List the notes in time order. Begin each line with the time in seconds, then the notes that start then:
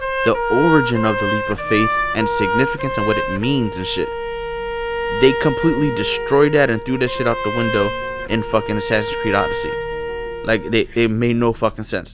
0.00 C5
0.33 A#4
0.93 C5
1.57 D5
2.17 A#4
2.77 C5
3.40 A#4
7.05 C5
8.28 A#4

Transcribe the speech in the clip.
the origin of the leap of faith and significance and what it means and shit. They completely destroyed that and threw that shit out the window in fucking Assassin's Creed Odyssey. Like they, it made no fucking sense.